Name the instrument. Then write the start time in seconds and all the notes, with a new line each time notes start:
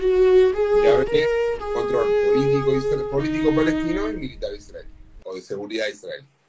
viola
0.00 F#4
0.53 G#4
1.06 A#4
1.59 G#4
3.17 D#4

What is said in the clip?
La B, control político, político palestino y militar israelí, o de seguridad israelí.